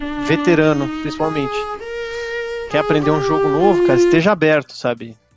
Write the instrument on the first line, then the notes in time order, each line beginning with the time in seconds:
viola
0.00 D4
0.59 D#4
1.19 G#4
1.80 A#4
2.70 G#4
3.02 G4
3.59 F4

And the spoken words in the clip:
veterano, principalmente, quer aprender um jogo novo, cara, esteja aberto, sabe?